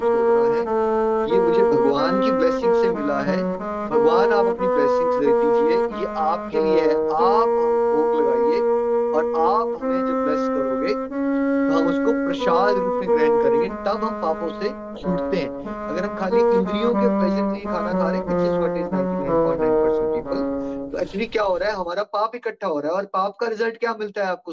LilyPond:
\new Staff \with { instrumentName = "bassoon" } { \time 4/4 \tempo 4 = 92 ais4 a4 ais4 c'4 | ais8 gis8 fis8 gis8 ais4 b4 | ais4 gis4 dis4 ais4~ | ais2. c'4~ |
c'4 cis'2 b4 | ais4 gis2 cis4 | gis4 ais8 gis8 g4 gis8 fis8 | f4 fis8 e8 dis4 cis4 | }